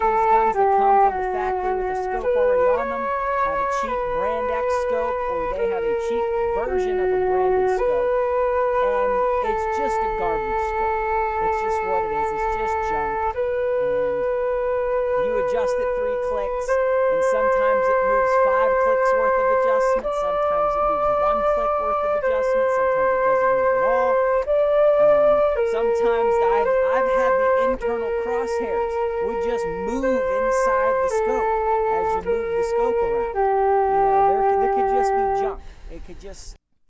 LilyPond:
\new Staff \with { instrumentName = "flute" } { \time 4/4 \tempo 4 = 54 a'8 g'8 fis'4 b'8 cis''4 b'8~ | b'4 ais'4 fis'4 b'4~ | b'8 a'2.~ a'8 | b'2. c''4~ |
c''2 d''2 | c''2 d''4 ais'4 | c''4 ais'2 c''4 | a'4 ais'4 g'2 | }